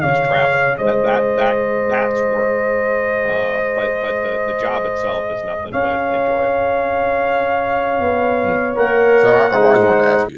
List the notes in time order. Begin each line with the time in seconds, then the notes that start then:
0.00 C#3 G#4 C#5 F5
0.77 G#3 C5 D#5
5.71 C#4 C#5 F5
8.00 B3
8.75 A#3 A#4 F#5
9.50 G#3 D#4 C5